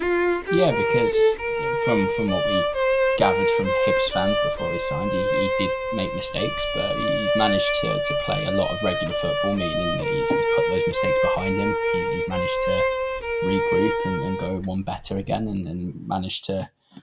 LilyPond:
\new Staff \with { instrumentName = "violin" } { \time 4/4 \tempo 4 = 132 f'4 g'8 ais'4 a'8 ais'4~ | ais'4 d''4 c''4 ais'4 | c''4 d''4 c''2~ | c''2 d''2~ |
d''2. dis''4 | d''4 dis''4 ais'2 | c''4 ais'2 c''4~ | c''4 ais'2. | }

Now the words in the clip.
Yeah, because from from what we gathered from Hibs fans before he signed, he, he did make mistakes, but he's managed to, to play a lot of regular football, meaning that he's, he's put those mistakes behind him. He's he's managed to regroup and, and go one better again and, and managed to,